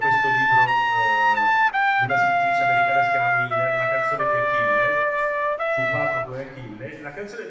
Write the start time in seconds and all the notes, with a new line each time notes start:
0.00 A5
0.67 A#5
1.35 A5
1.73 G5
2.08 F5
3.49 E5
4.18 D5
5.58 E5